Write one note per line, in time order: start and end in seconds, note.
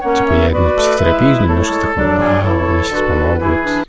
0.00 0.50 A#3
0.00 0.49 C#4
0.00 0.48 C#5
0.00 0.25 F#5
0.27 0.51 E5
0.50 0.74 B3
0.50 0.99 F#4
0.50 1.48 B4
0.50 0.97 D5
0.76 0.99 A3
0.97 1.47 G#3
0.97 1.94 E4
0.97 1.45 E5
1.46 1.69 A3
1.46 2.19 A4
1.46 1.94 C#5
1.69 1.93 G#3
1.94 2.43 F#3
1.94 2.41 D4
1.94 2.41 D5
2.19 2.43 G#4
2.41 2.89 E3
2.41 2.89 E4
2.41 3.39 A4
2.41 2.89 C#5
2.89 3.37 D3
2.89 3.37 F#4
2.89 3.84 B4
3.37 3.84 E3
3.37 3.61 E4
3.37 3.84 G#4
3.62 3.84 D4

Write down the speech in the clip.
типа, я иду на психотерапию, немножко такой, вау, мне сейчас помогут.